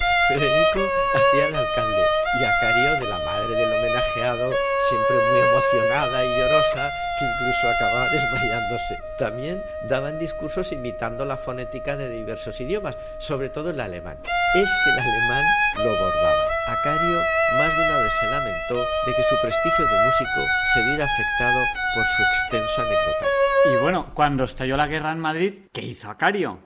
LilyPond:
\new Staff \with { instrumentName = "violin" } { \time 4/4 \tempo 4 = 80 f''8 dis''8 cis''4 dis''4 f''4 | dis''2 cis''2 | dis''4 f''2. | dis''1~ |
dis''2. f''8 fis''8 | gis''4 dis''4 e''2~ | e''4 dis''4 e''4 fis''4 | gis''4 fis''4 dis''4 cis''4 | }